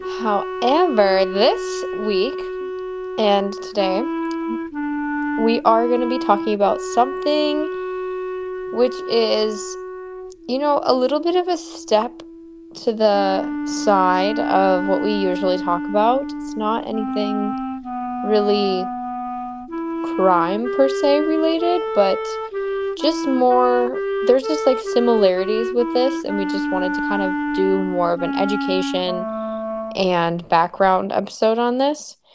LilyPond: \new Staff \with { instrumentName = "clarinet" } { \time 4/4 \tempo 4 = 64 fis'1 | e'4 d'4 e'4 fis'4~ | fis'2. e'4~ | e'2 d'2~ |
d'2 c'4 b4~ | b4 e'4 g'4 a'4 | g'8 e'8 fis'8 g'8 a'8 g'8 fis'8 e'8 | d'2 cis'4 a4 | }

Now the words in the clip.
However, this week and today we are going to be talking about something which is you know a little bit of a step to the side of what we usually talk about. It's not anything really crime per se related, but just more there's just like similarities with this and we just wanted to kind of do more of an education and background episode on this